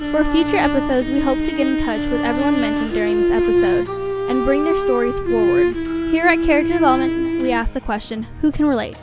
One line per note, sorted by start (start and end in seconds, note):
0.00 0.95 D4
1.00 1.94 D#4
1.94 2.89 D4
2.90 3.86 F4
3.86 5.25 G4
5.25 5.73 F4
5.73 7.62 E4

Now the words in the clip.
For future episodes, we hope to get in touch with everyone mentioned during this episode and bring their stories forward. Here at Character Development, we ask the question who can relate?